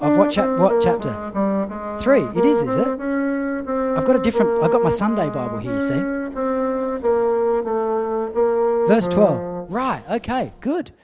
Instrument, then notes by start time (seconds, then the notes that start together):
bassoon
0.00 D4
0.35 C4
0.67 A#3
0.98 G#3
1.33 G3
1.68 G#3
2.34 A#3
2.65 C4
2.97 C#4
3.65 C4
4.33 A#3
4.98 G#3
5.63 C#4
6.34 C4
7.02 A#3
7.64 A3
8.34 A#3
8.99 F3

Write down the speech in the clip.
Of what, chap- what chapter? Three. It is, is it? I've got a different, I've got my Sunday Bible here, you see. Verse 12. Right, okay, good.